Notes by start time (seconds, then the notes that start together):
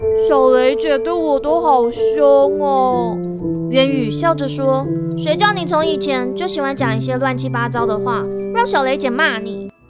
0.00 A3
1.46 A#3
1.95 A3
2.41 G3
2.91 F3
3.40 E3
3.85 D3
4.83 E3
5.30 F3
5.81 G3
6.78 C3
7.76 G3